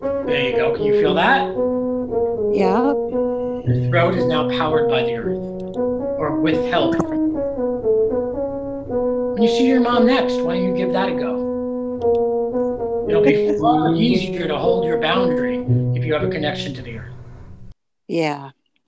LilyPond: \new Staff \with { instrumentName = "tuba" } { \time 4/4 \tempo 4 = 115 cis'8 b8 ais8 gis8 fis4 b4 | ais8 gis8 ais4 b4 b,4 | b4 ais4 fis4 b8 cis'8 | dis'8 b8 e'8 dis'8 cis'8 b8 a8 b8 |
cis'4 b4 ais4 b4~ | b2. ais4 | b8 ais8 gis4 dis8 e8 fis4 | ais4 b4 b,4 fis4 | }